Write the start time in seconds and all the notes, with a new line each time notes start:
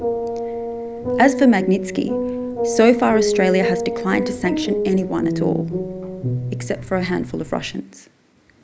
0.00 A#3
1.04 B3
1.56 F#3
2.07 B3
2.56 A#3
3.10 G#3
3.59 A#3
4.10 B3
4.43 D#4
4.65 G#3
4.92 F#3
5.17 E3
5.71 F#3
6.22 B2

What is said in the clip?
As for Magnitsky, so far, Australia has declined to sanction anyone at all, except for a handful of Russians.